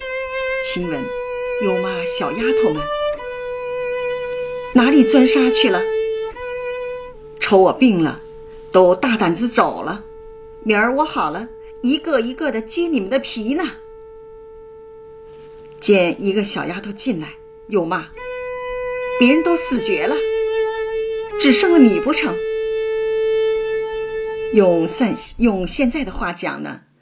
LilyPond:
\new Staff \with { instrumentName = "violin" } { \time 4/4 \tempo 4 = 76 c''4 b'2 a'8 d''8 | b'2 a'2 | b'4 a'2.~ | a'1~ |
a'1~ | a'2. b'4~ | b'4 a'2 gis'4 | a'1 | }